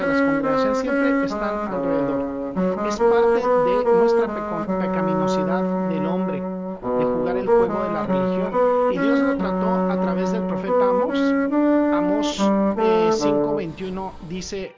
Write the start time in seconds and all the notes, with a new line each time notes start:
0.00 C#4
0.42 C4
0.85 C#4
1.29 G#3
1.69 C#3
2.55 F#3
2.75 G#3
2.98 A#3
3.41 B3
3.84 A#3
4.26 G#3
4.66 F#3
6.81 B2
7.45 A#3
7.67 G#3
8.07 F#3
8.51 B3
8.94 C#4
9.37 F#3
10.65 B3
11.06 C#4
11.49 D4
12.37 G3
12.75 A3
13.18 D3